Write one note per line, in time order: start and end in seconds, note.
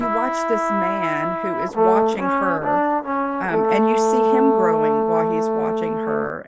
0.00 1.73 E4
1.74 2.17 A3
2.18 2.61 C#4
2.62 3.03 D4
3.03 3.47 C#4
3.50 6.30 A3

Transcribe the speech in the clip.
you watch this man who is watching her um, and you see him growing while he's watching her.